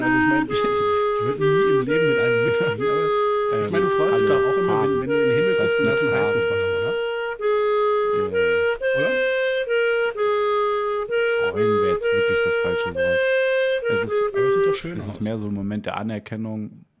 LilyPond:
\new Staff \with { instrumentName = "clarinet" } { \time 4/4 \tempo 4 = 130 dis'4 gis'2 g'4 | ais'2 gis'2 | g'2. ais'4~ | ais'1 |
gis'2 ais'4 c''4~ | c''4 ais'4 gis'2 | ais'4 gis'4 ais'2 | c''2 ais'8 gis'8 g'4 | }